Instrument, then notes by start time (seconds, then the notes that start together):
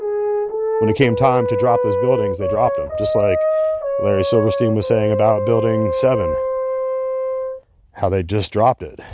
horn
0.00 G#4
0.49 A4
1.00 B4
2.39 C#5
2.89 D#5
3.81 C#5
4.79 C5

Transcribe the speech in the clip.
When it came time to drop those buildings, they dropped them, just like Larry Silverstein was saying about Building Seven how they just dropped it.